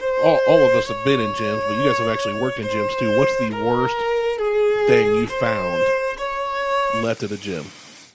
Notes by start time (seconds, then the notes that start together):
0.00 C5
0.85 C#5
2.62 C5
3.51 A#4
4.38 G#4
5.28 C5
6.18 C#5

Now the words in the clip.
all, all of us have been in gyms, but you guys have actually worked in gyms too. What's the worst thing you found left at a gym?